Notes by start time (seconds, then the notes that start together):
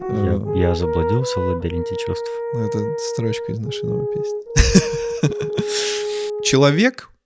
0.00 F#4
0.44 G#4
0.79 A#4
1.19 B4
1.61 A#4
3.62 G#4
4.46 A#4
5.23 G#4